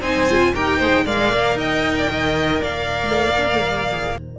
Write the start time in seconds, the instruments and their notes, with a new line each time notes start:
0.00 cello C4, viola D#4, violin C5 G#5
0.28 viola F4
0.53 cello D#4, viola G4, violin A#4 G5
0.77 viola G#4, violin C5
1.05 cello G#3, viola A#4, violin D5 F5
1.32 cello A#3
1.54 cello D#4, violin D#5 G5
1.97 violin D5
2.09 cello D#3, violin D#5
2.61 cello A#3, violin D5 F5
3.90 viola G#4